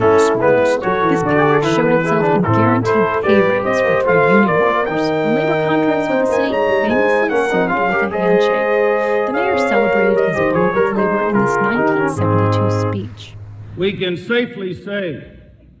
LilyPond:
<<
  \new Staff \with { instrumentName = "trumpet" } { \time 4/4 \tempo 4 = 148 a'4 b'4 cis''4 d''4 | b'2 a'4 c''4 | d''4 dis''4 f''4 d''4 | g''2.~ g''8 gis''8 |
ais''4 gis''4 fis''4 f''4 | dis''2. f''4~ | f''4 dis''4 cis''4 c''4 | ais'2 gis'2 | }
  \new Staff \with { instrumentName = "horn" } { \time 4/4 e'2 a'2~ | a'4 gis'4 e'4 a'4 | b'4 c''2 ais'4~ | ais'2. c''4 |
cis''4 c''4 ais'4 gis'8 ais'8 | c''2. cis''4~ | cis''4. c''4 ais'8 gis'4~ | gis'4 g'4 dis'2 | }
  \new Staff \with { instrumentName = "trombone" } { \time 4/4 cis'4 b4 fis'2 | e'8 b8 e'8 d'8 c'4 e'4 | g'2 f'2 | dis'1~ |
dis'2 cis'8 dis'8 f'8 g'8 | gis'1 | ais'4. g'8 gis'8 ais'8 dis'4 | f'4 dis'8 cis'8 c'2 | }
  \new Staff \with { instrumentName = "tuba" } { \time 4/4 a4 gis4 fis8 e8 d4 | e2 a,4 a4 | g4 c'8 ais8 a4 ais4 | dis2 dis'8 d'8 c'8 ais8 |
gis8 g8 gis4 ais8 c'8 cis'4 | gis2. cis'8 c'8 | ais8 gis8 g8 dis8 f8 g8 gis4 | cis4 dis4 gis,2 | }
>>